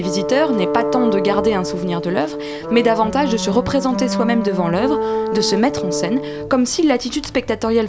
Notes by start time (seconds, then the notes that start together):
0.00 D3
2.60 E3
3.00 F#3
3.89 G3
4.75 A3
5.61 D3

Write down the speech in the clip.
visiteurs n'est pas tant de garder un souvenir de l'œuvre, mais davantage de se représenter soi-même devant l'œuvre, de se mettre en scène, comme si l'attitude spectatorielle